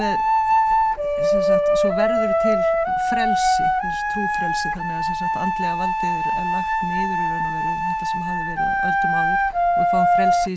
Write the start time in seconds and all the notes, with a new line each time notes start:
0.00 A5
0.96 D5
1.89 E5
2.84 F#5
3.79 G#5
4.77 A5
8.56 G5
9.52 F5